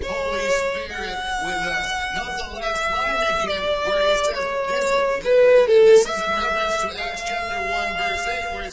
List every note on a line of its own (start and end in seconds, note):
0.02 0.89 C#5
0.89 2.62 F#5
2.62 3.46 E5
3.46 4.33 D5
4.34 5.21 C#5
5.24 5.67 B4
5.67 6.05 A4
6.05 6.92 E5
6.97 8.70 F5